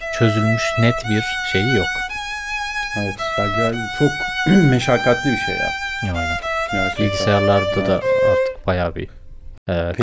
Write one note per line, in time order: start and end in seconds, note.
0.00 1.03 E5
1.03 2.09 F#5
2.09 3.16 G#5
3.18 3.72 E5
3.72 4.79 F#5
4.79 6.13 G5
6.14 6.41 F5
6.42 6.68 E5
6.68 6.95 F5
6.96 8.01 D5
8.01 8.54 C5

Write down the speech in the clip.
Çözülmüş net bir şeyi yok. evet. Ya, çok meşakkatli bir şey ya. Aynen. Gerçekten. Bilgisayarlarda da Evet. artık bayağı bir e, Peki.